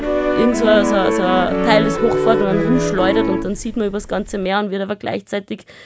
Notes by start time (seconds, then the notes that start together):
0.00 B3 D4 F#4 D5
0.48 G#3 B3 E4 E5
0.77 D5
0.99 A3 C#5
1.24 G#3 B3
1.47 F#3 C#4 A4 D5
1.69 E3 C#5
1.96 D3 F#4 B4
2.46 E3 E4 G#4
2.71 D4
2.95 A2 C#4 E4 A4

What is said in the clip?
Irgend so, so, so ein Teil, das hochfährt und dann rumschleudert und dann sieht man über das ganze Meer und wird aber gleichzeitig